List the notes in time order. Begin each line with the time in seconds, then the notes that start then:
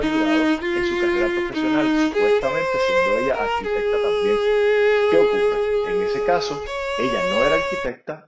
0.01 D#4
0.61 F4
1.53 D#4
2.13 G#4
2.41 C5
3.33 A#4
3.63 G#4
6.66 C#5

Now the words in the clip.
ayudado en su carrera profesional, supuestamente siendo ella arquitecta también. ¿Qué ocurre? En ese caso, ella no era arquitecta